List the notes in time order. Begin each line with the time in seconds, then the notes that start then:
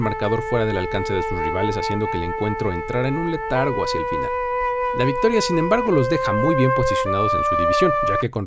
0.01 A4
3.53 B4
5.90 C5
7.05 D5